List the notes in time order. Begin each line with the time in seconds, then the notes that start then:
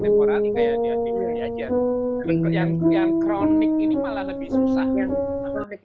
0.00 G#3
0.54 A#3
1.69 B3
2.24 E3
2.81 E4
3.40 D#4
3.93 C#4
4.51 C4
5.08 C#4